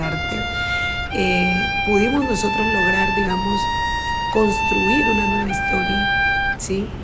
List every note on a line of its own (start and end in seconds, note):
0.02 1.10 F5
1.10 2.19 G5
2.21 3.29 A5
3.29 4.34 A#5
4.34 5.43 A5
5.48 6.56 G5